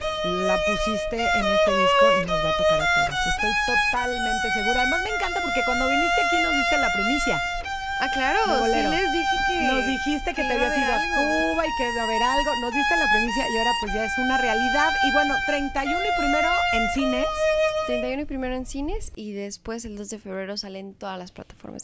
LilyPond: \new Staff \with { instrumentName = "violin" } { \time 4/4 \tempo 4 = 106 dis''2 f''8 dis''8 cis''4 | dis''4 f''8 fis''8 gis''4 fis''4~ | fis''4 f''2.~ | f''4. g''2~ g''8~ |
g''2~ g''16 gis''4.~ gis''16~ | gis''8 ais''2 gis''4 ais''8~ | ais''8 g''2.~ g''8 | f''2 dis''2 | }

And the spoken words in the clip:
la pusiste en este disco y nos va a tocar a todos. Estoy totalmente segura. Además me encanta porque cuando viniste aquí nos diste la primicia. Ah, claro, sí les dije que. Nos dijiste que, te habías ido algo. a Cuba y que iba a haber algo. Nos diste la primicia y ahora pues ya es una realidad. Y bueno, 31 y primero en cines. 31 y primero en cines y después el 2 de febrero salen todas las plataformas